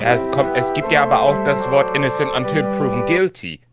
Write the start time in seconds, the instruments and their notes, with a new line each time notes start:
0.00 double bass C4, saxophone E4, flute G4 E5
0.41 double bass B3
0.80 double bass A3, saxophone A4, flute C5
1.25 double bass G3
1.57 double bass F#3, flute D5
2.40 double bass G3, saxophone G4, flute B4